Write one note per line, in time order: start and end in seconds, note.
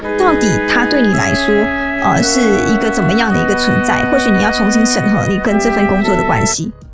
0.00 1.09 G#3
0.00 1.11 D#4
0.00 2.20 G#4
0.00 1.12 B4
1.11 2.20 C#4
1.11 3.31 C#4
1.11 3.30 E5
2.20 3.29 A#3
2.20 5.48 F#4
3.30 5.49 B3
3.30 6.54 B3
3.30 5.45 D#5
5.45 6.00 G3
5.45 6.03 G4
5.45 6.54 E5
6.00 6.54 F#3
6.00 6.54 A4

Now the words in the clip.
到底它对你来说，呃，是一个怎么样的一个存在？或许你要重新审核你跟这份工作的关系。